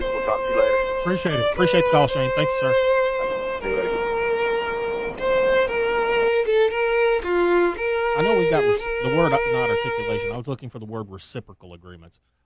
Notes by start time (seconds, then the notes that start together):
0.00 C5
1.29 D5
1.56 B4
2.07 C5
3.60 A#4
5.18 C5
5.67 A#4
6.45 A4
6.70 A#4
7.23 F4
7.77 A#4
8.54 G#4
8.79 A#4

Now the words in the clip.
We'll talk to you later. Appreciate it. appreciate the call, Shane. Thank you, sir. I know we've got the word uh, not articulation. I was looking for the word reciprocal agreements.